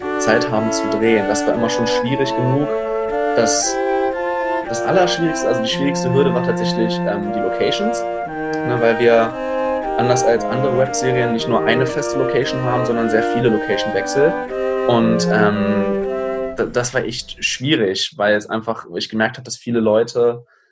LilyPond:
<<
  \new Staff \with { instrumentName = "flute" } { \time 4/4 \tempo 4 = 116 d''4 e''4 fis''4 gis''4 | a''4 e''4 f''4 g''4 | a''4 g''2 a''4~ | a''2 f''2 |
g''2 gis''4 g''4 | f''2 dis''4 d''4 | dis''4 f''4 g''2 | dis''4 d''8 f''8 d''4 e''4 | }
  \new Staff \with { instrumentName = "horn" } { \time 4/4 a'2. b'4 | cis''2 d''4 c''4~ | c''4 d''4 c''2~ | c''2 d''2 |
ais'2 c''4 g'4 | c''4 ais'2.~ | ais'8 a'8 ais'4. c''8 d''4 | c''2 b'4 c''4 | }
  \new Staff \with { instrumentName = "horn" } { \time 4/4 fis'4 e'4 d'2 | e'4 a'2 g'4 | f'8 e'8 f'4 e'4 f'4~ | f'1 |
dis'1~ | dis'4 d'4 g'4 f'4 | dis'4 f'4 dis'4 d'4 | g'4 gis'4 g'2 | }
  \new Staff \with { instrumentName = "cello" } { \time 4/4 d'4 cis'4 d'4 b4 | a2 d'4 e'4 | f'4 ais4 c'4 f4~ | f2 ais2 |
dis4 dis'8 d'8 c'4 ais4 | gis4 ais4 dis4 ais4 | c'4 d'4 dis'4 b4 | c'4 f4 g4 c'4 | }
>>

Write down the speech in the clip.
Zeit haben zu drehen. Das war immer schon schwierig genug. Das, das Allerschwierigste, also die schwierigste Hürde war tatsächlich ähm, die Locations, ne, weil wir anders als andere Webserien nicht nur eine feste Location haben, sondern sehr viele Location-Wechsel. Und ähm, das war echt schwierig, weil es einfach, ich gemerkt habe, dass viele Leute